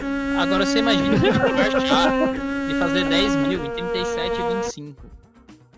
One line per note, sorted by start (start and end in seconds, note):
0.00 1.17 C#4
1.17 2.34 C4
2.36 3.53 C#4
3.55 4.71 A#3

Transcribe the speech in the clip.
Agora você imagina o cara marchar e fazer 10 mil em 37,25.